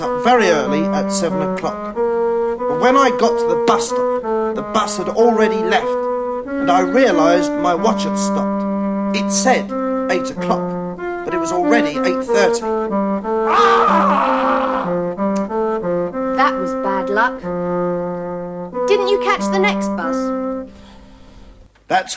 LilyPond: \new Staff \with { instrumentName = "bassoon" } { \time 4/4 \tempo 4 = 93 b8 a8 g4 fis8 gis8 ais4 | b4 ais4 b8 a8 gis4 | a4 b4 cis'4 d'4 | g2. c'4 |
f4 f'8 e'8 d'8 c'8 ais8 a8 | g8 a8 ais8 g8 c'4 f8 g8 | a8 f8 c'2 f4~ | f4 b4 g4 c'4 | }